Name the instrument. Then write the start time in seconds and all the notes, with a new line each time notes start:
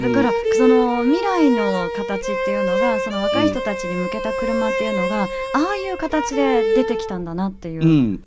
violin
0.00 A#4
0.44 A4
0.88 A#4
2.21 C5
3.10 D5
3.53 C5
6.10 A#4
6.32 A4